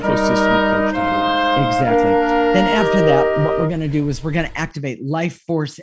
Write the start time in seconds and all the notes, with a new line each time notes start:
0.00 G3 D#4 A#4 D#5
0.92 G#3 C5 F5
1.85 A#3 D4 A#4
2.75 D#3 G4 D#5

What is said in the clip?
theecosystemapproach.org. Exactly. Then after that, what we're going to do is we're going to activate life force